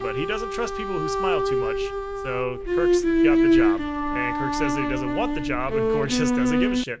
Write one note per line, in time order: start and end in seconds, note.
0.00 2.65 G4
2.65 3.03 F4
3.03 3.78 E4
3.78 5.68 D4
5.69 6.07 A3
6.09 6.84 B3